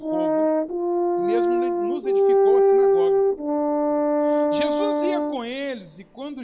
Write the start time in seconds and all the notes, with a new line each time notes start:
0.00 D#4
0.69 F4
2.03 G4
3.37 D4